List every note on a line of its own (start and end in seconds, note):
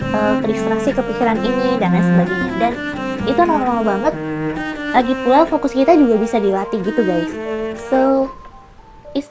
0.00 0.43 C4
0.43 0.88 A3
0.92 1.36 A#3
1.36 1.81 C4
1.81 2.27 F3
2.27 2.49 F4
2.49 2.71 E4
2.74 2.96 D4
2.96 3.19 C4
3.19 3.42 A#3
3.43 3.66 G#3
3.67 4.12 A#3
4.12 4.56 D#3
4.56 4.76 D#4
4.76 4.99 D4
5.01 5.46 C4
5.49 6.84 A#3
6.84 7.30 D#4
7.32 7.76 A3
7.76 8.21 A#3